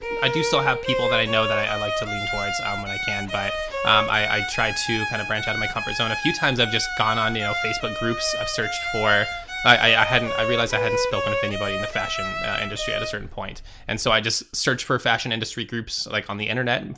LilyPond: \new Staff \with { instrumentName = "violin" } { \time 4/4 \tempo 4 = 146 ais'2 c''4 cis''4 | dis''4 f''2 fis''4 | dis''4 cis''4 fis''4 gis''4~ | gis''4 fis''4 gis''2 |
fis''2 f''4 dis''4~ | dis''4 f''2 fis''4 | dis''4 cis''4 b'4 cis''4 | dis''4 e''2 dis''4 | }